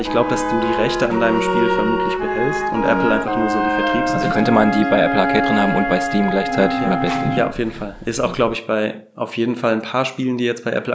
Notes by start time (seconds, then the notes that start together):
0.00 G#3 D#4 B4 G#5
0.56 F4
1.09 F#3 F#4 A#4 A#5
2.18 G#3 G#4 G#5
2.71 C#4 A#4
3.23 D#4 C5 F#5
3.81 F5
4.31 C#3 C#4 G#4
6.46 C4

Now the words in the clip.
Ich glaube, dass du die Rechte an deinem Spiel vermutlich behältst und Apple einfach nur so die Vertriebsrechte. Also könnte man die bei Apple Arcade drin haben und bei Steam gleichzeitig und bei PlayStation. Ja, auf jeden Fall. Ist auch, glaube ich, bei auf jeden Fall ein paar Spielen, die jetzt bei Apple